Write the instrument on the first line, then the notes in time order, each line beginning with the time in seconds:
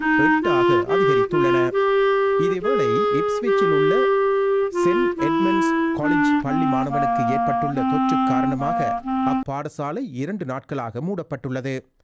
clarinet
0.00 D#4
0.41 F4
0.86 G4
1.29 F4
1.70 G4
2.61 G#4
3.43 G4
4.71 F4
5.15 E4
5.99 D4
6.44 C4
6.88 A#3
7.73 C4
8.57 A#3
9.04 C4